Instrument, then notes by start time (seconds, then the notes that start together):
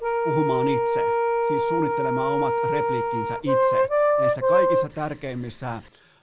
saxophone
0.00 A#4
3.45 C5
3.88 D5
4.39 C5